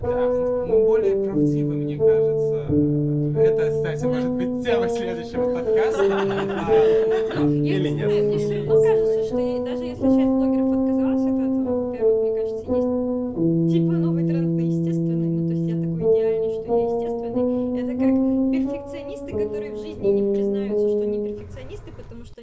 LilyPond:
\new Staff \with { instrumentName = "tuba" } { \time 4/4 \tempo 4 = 90 b4 a8 g8 d4 a4 | d4 a4 b4 ais4 | b8 a8 g4 a4 d4 | gis4 a4 b4 c'4~ |
c'4. b8 a4 b4 | e1 | a4 ais4 b4 c'4 | cis'4 gis4 g4 gis4 | }